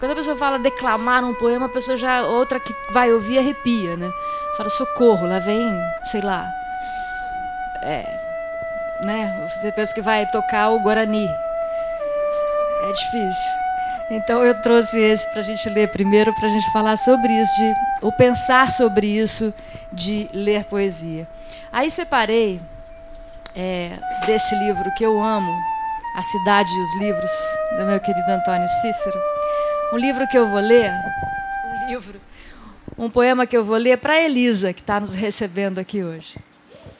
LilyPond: \new Staff \with { instrumentName = "flute" } { \time 4/4 \tempo 4 = 60 b'2 cis''2 | d''4 e''4 fis''2 | e''2 fis''4 e''4 | d''4 fis''4 e''2 |
a''4 g''4 fis''4 e''4~ | e''1 | fis''8. g''16 a''4 ais''4 dis''4 | f''4 d''4 g''2 | }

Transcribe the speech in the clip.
Quando a pessoa fala declamar um poema, a pessoa já outra que vai ouvir arrepia, né? Fala socorro, lá vem, sei lá, é, né? Você pensa que vai tocar o Guarani. É difícil. Então eu trouxe esse para a gente ler primeiro, para a gente falar sobre isso, de, ou pensar sobre isso de ler poesia. Aí separei é, desse livro que eu amo, A Cidade e os Livros, do meu querido Antônio Cícero. Um livro que eu vou ler, um livro, um poema que eu vou ler para Elisa, que está nos recebendo aqui hoje.